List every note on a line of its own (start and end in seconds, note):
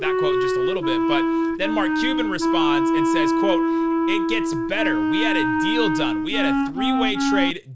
0.00 0.78 F#4
0.78 1.57 E4
1.59 2.37 D#4
2.37 4.73 E4
4.73 6.29 D#4
6.29 6.69 C#4
6.74 7.12 C4
7.12 7.51 C#4